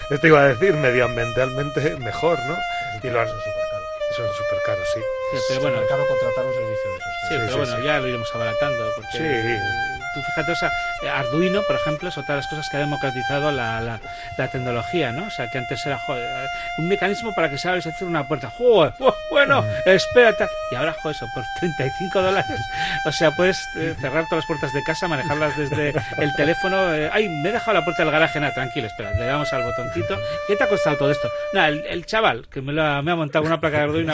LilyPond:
\new Staff \with { instrumentName = "violin" } { \time 4/4 \tempo 4 = 60 dis''2 f''4 dis''4 | d''4 c''2 f''8 dis''8 | d''4 g''4 f''4 d''4 | g''2 f''2~ |
f''2. dis''4~ | dis''4 g''2. | a''2 g''4 f''4~ | f''4 e''4 d''2 | }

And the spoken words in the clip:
Esto iba a decir medioambientalmente mejor, ¿no? Y lo han- Son súper caros. son súper caros, sí. Sí, pero bueno, Súper caro contratar un servicio de esos. Sí, Sí, pero sí, bueno, sí. ya lo iremos abaratando. Porque Sí. eh, tú fíjate, o sea, Arduino, por ejemplo, es otra de las cosas que ha democratizado la, la, la tecnología, ¿no? O sea, que antes era joder, un mecanismo para que sabes hacer una puerta. ¡Joder! ¡oh, bueno, Mm. espérate. Y ahora, joder, eso, por 35 dólares. O sea, puedes eh, cerrar todas las puertas de casa, manejarlas desde el teléfono. eh, ¡Ay, me he dejado la puerta del garaje! Nada, tranquilo, espera, le damos al botoncito. ¿Qué te ha costado todo esto? Nada, el, el chaval que me, lo ha, me ha montado una placa de Arduino,